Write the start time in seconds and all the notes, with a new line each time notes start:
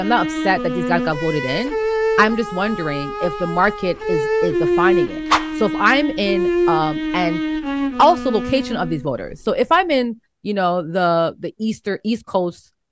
0.00 D#4
0.54 B3
1.12 B4
1.70 A4
2.28 G#4
4.00 A4
4.51 F4
5.09 D#4
6.25 F4
6.81 D#4
7.62 C#4
7.90 B3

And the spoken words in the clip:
I'm not upset that these guys got voted in. I'm just wondering if the market is is defining it. So if I'm in um and also location of these voters. So if I'm in you know the the Easter east coast